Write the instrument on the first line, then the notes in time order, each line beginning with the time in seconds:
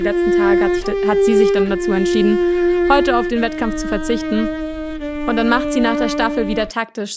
viola
0.00 F4
0.83 G4
1.67 F4
3.34 D#4
4.99 D4